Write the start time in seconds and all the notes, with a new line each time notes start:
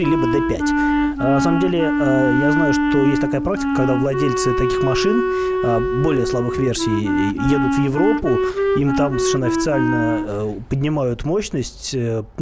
0.00 E4
0.56 D4
1.14 C#4
1.76 D4
3.51 C#4
4.09 F#4
6.75 E4
7.02 D4
7.33 C#4
7.90 D4
8.22 F#4
8.53 G4
8.81 C#4
9.09 F#4
9.40 E4
9.67 D#4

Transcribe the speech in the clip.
либо D5. Э, на самом деле, я знаю, что есть такая практика, когда владельцы таких машин, более слабых версий, едут в Европу, им там совершенно официально поднимают мощность,